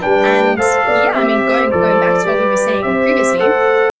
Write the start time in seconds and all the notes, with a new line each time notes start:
0.00 G3 D4 B4 G5
0.56 A3 A4 C5 F5
0.85 B3 D5
1.11 C4 G4 E5
1.44 C5
1.71 F3 A4 D5
2.23 G3 G4 B4
2.81 C4 C5 E5
3.38 A3 A4 F#5